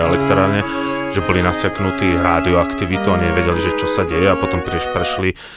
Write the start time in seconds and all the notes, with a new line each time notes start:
0.00 C#3 C#4 E4 G#4
0.57 C#4 E4 G#4 C#5
1.16 C4 D#4 D#5
1.74 C#4 E5
2.89 G3 A#3 A#4 D#5
3.20 C#5
3.48 G#3 D#4 G#4 B4
4.05 A#3 C#4 C#5
4.38 F#4
4.64 B3 D#5
4.95 A#3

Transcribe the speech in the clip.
elektrárne, že boli nasiaknutí radioaktivitou, nevedeli, že čo sa deje a potom prieš prešli